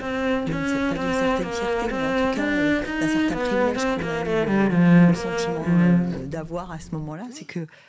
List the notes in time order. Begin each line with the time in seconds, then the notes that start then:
0.00 C4
0.51 C#4
0.96 C4
1.42 A#3
1.90 C4
2.37 D4
2.85 D#4
3.32 B3
3.75 C4
4.02 A#3
4.25 A3
4.47 G3
4.70 F3
5.14 A#3
5.65 F3